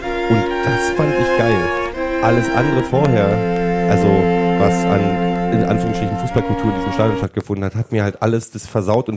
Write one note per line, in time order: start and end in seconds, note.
0.00 0.97 C#4
0.00 1.94 F4
0.00 0.94 A#4
0.00 0.48 F5
0.49 0.95 G5
0.94 1.46 C4
0.94 1.43 C5
0.94 1.92 G#5
1.43 1.95 A#3
1.43 1.91 C#5
1.92 2.90 C4
1.92 2.91 E4
1.92 2.40 C5
1.92 2.93 G5
2.42 2.91 A#4
2.90 6.28 F3
2.90 6.29 C4
2.90 6.29 A4
2.90 7.24 F5
6.28 7.24 A#3
6.28 7.24 C#4
6.28 7.24 A#4